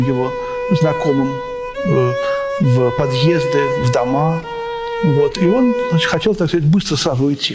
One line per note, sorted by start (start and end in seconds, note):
0.00 1.74 B4
1.74 2.63 C#5
2.63 4.42 B4
4.42 5.32 A#4
5.35 6.24 B4